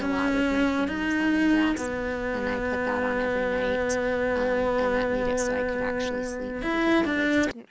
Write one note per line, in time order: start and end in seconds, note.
0.00 0.87 C#4
0.87 1.76 D#4
1.77 6.61 B3
6.61 7.04 E4
7.04 7.48 D4